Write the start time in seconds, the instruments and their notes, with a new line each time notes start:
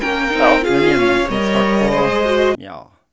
0.00 cello A#3, viola C#4, violin A#4 G5
0.30 cello C4, viola D#4
0.61 viola F4, violin G#4 F5
0.68 cello C#4
0.97 violin C#5
1.29 cello G3, viola A#4, violin D#5
1.90 cello G#3, viola G#4, violin C5
2.24 viola F#4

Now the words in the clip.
ja. Med en gjennomsnittsfart på Ja,